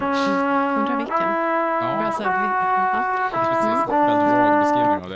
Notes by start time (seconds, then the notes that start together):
0.00 C#4
1.09 E4
2.24 F#4
3.32 E4
3.90 D4